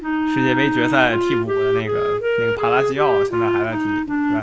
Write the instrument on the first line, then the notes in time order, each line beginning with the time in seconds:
clarinet
0.00 D#4
1.09 F4
1.45 G4
1.84 G#4
2.20 A#4
2.57 G#4
2.95 G4
3.29 F4
3.69 D#4
4.05 D4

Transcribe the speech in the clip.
世界杯决赛替补的那个那个帕拉西奥现在还在踢，对吧？